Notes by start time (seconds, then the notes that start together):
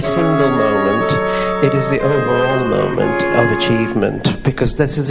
0.00 C#4 G#4 C#5 E5
0.53 D#5
0.97 F#3 A4
1.97 G#3 G#4 C5
2.49 F#4
2.98 C#3 F4 G#4 C#5